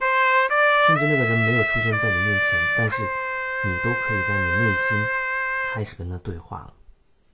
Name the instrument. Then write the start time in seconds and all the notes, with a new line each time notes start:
trumpet
0.00 C5
0.49 D5
0.95 E5
1.91 D5
2.91 C5